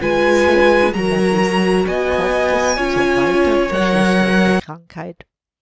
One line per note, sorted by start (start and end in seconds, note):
0.00 0.93 G#3
0.00 0.92 F4
0.00 0.93 B4
0.00 0.93 G#5
0.93 1.85 F#3
0.93 2.77 F#4
0.93 1.87 A#4
0.93 1.85 A#5
1.87 2.77 B3
1.87 2.76 D#5
1.87 3.71 G#5
2.76 3.69 C#4
2.76 3.69 F4
2.76 4.60 C#5
3.69 4.60 F#3
3.69 4.60 A#4
3.69 4.60 F#5